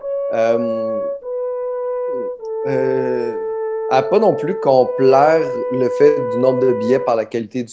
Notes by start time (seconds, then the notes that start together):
0.00 C#5
1.22 B4
2.39 A4
4.77 B4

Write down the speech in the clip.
euh, euh, à pas non plus complaire le fait du nombre de billets par la qualité du